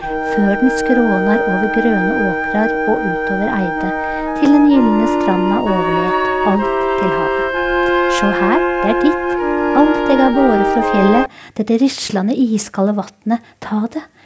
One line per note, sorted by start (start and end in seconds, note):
0.00 3.74 D#3
0.00 4.71 D#4
0.00 5.65 A#4
0.00 4.22 G5
3.74 4.68 D#4
4.25 4.68 G#5
4.68 5.63 D4
4.68 5.63 F4
4.68 7.49 A#5
5.63 6.57 D#4
5.63 6.56 F#4
5.63 6.57 C#5
6.57 7.53 E4
6.57 7.52 G4
6.57 9.37 C5
7.52 10.32 F4
7.52 9.40 F4
7.52 10.33 G#5
9.37 10.34 D4
9.37 10.78 A#4
10.32 11.26 D#4
10.32 10.77 G4
10.32 11.26 G5
10.77 11.24 G#4
10.77 11.26 C5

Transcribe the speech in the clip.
før den skråner over grønne åkrar og utover Eide, til den gylne stranda overlet, alt til havet. Sjå her, det er ditt, alt eg har båret fra fjellet, dette rislande iskalde vatnet, ta det,